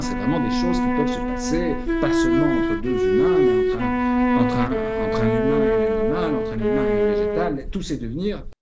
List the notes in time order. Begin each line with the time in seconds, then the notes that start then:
0.00 B3
1.86 E4
2.84 F#4
3.77 B3
4.70 A3
6.59 G#3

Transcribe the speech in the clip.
C'est vraiment des choses qui peuvent se passer, pas seulement entre deux humains, mais entre un, entre un, entre un humain et un animal, entre un humain et un végétal. Tous ces devenirs